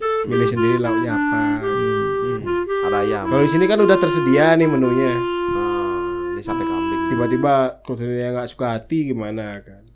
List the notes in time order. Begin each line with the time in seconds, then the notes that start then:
0.00 A4
0.29 G4
0.53 F4
0.82 E4
1.06 D4
1.59 G4
2.43 F4
2.65 G4
3.21 E4
3.74 F4
4.58 E4
4.80 F4
6.44 E4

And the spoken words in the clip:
Milih Hmm. sendiri lauknya apa. gitu. Hmm, ada ayam. Kalau di sini kan udah tersedia nih menunya. Ah, ini sate kambing. Tiba-tiba coach Rene nggak suka hati gimana kan?